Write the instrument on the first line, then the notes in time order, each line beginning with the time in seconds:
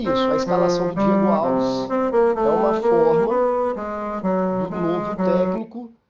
bassoon
0.05 C4
0.46 F3
0.95 G3
1.40 C3
1.88 C4
2.11 A#3
2.34 A3
2.81 A#3
3.28 B3
3.75 G#3
4.22 F#3
4.70 G#3
5.17 F#3